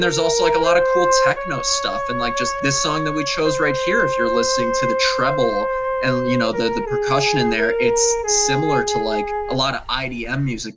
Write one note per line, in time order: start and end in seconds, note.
0.00 0.63 A#4
0.63 1.32 C5
1.35 3.42 C#5
3.43 6.52 C5
6.52 6.86 A#4
6.86 7.55 G#4
7.57 8.23 A#4
8.23 9.61 G#4